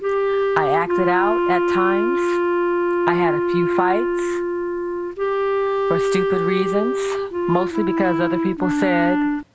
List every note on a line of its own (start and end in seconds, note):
0.00 0.85 G4
0.85 5.14 F4
5.16 7.30 G4
7.30 7.70 F4
7.70 8.56 E4
8.56 9.42 D4